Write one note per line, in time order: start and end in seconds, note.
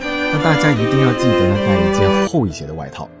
0.00 0.77 B3
0.00 0.78 D4
0.00 0.77 D5
0.00 0.38 G5
0.40 0.75 F5
0.75 1.53 C4
0.75 1.16 D#4
0.75 1.15 G4
0.75 1.51 D#5
1.16 1.54 F4
1.16 1.91 C5
1.53 2.27 G3
1.53 2.27 G4
1.53 2.27 D5
1.91 2.27 B4